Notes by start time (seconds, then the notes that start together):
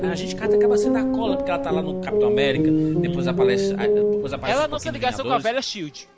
0.00 F#3
0.43 G#3
0.83 C4
1.26 C#4
1.69 F#3
2.09 G#3
2.54 D#3
2.94 F3
3.36 G3
3.80 G#3